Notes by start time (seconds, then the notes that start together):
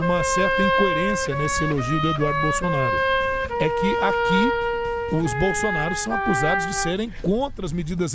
0.00 C5
1.30 C#5
1.77 D#5
2.19 C#5
2.61 C5
3.49 A#4
5.23 G#4
6.09 G4